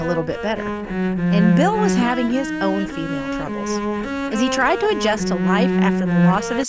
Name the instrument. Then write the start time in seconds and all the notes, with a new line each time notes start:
cello
0.00 B3
0.30 A#3
0.55 G#3
0.89 F#3
1.16 F3
1.72 F#3
2.02 E4
2.31 D#4
2.90 C#4
3.46 G#3
4.04 C#4
4.32 C4
4.62 A#3
4.89 G#3
5.19 F#3
6.06 F3
6.34 A#3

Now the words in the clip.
a little bit better. And Bill was having his own female troubles. As he tried to adjust to life after the loss of his